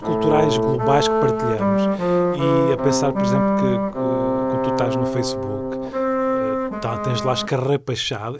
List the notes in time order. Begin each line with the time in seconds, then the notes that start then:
0.02 A2
0.78 A3
1.58 G3
1.97 F3
2.37 E3
2.76 C3
3.14 G3
3.93 C3
5.91 C4
6.70 G#3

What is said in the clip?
culturais, globais que partilhamos. E a pensar, por exemplo, que, que quando tu estás no Facebook, tá, tens lá escarrapachado.